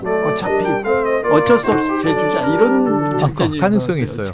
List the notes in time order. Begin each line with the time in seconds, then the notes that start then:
0.00 F#3 A3 A4 D5
0.41 G3 D4 A#4 D#5
0.64 G5
0.83 A3 C4 C5 F5
1.04 D#5
1.23 A#3 F4 A#4 D5
1.63 D#4 F#4 A4 C5
1.88 G4
2.03 F#3 D4 A4 D5
2.42 G3 G4 A#4
2.85 D3 A4
3.09 F#4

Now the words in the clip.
어차피 어쩔 수 없이 제주자 이런 작전이 아, 가능성이 있어요.